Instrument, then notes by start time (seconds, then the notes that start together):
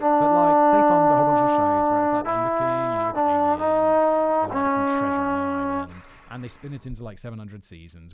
trombone
0.00 D4
2.25 E4
3.14 D4
3.58 D#4
4.52 C#4